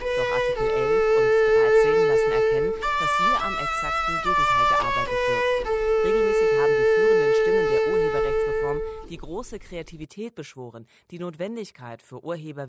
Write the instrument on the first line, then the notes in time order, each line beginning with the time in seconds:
viola
0.00 B4
0.55 A4
2.82 D5
3.39 E5
4.24 D5
4.82 C#5
5.06 B4
5.64 A4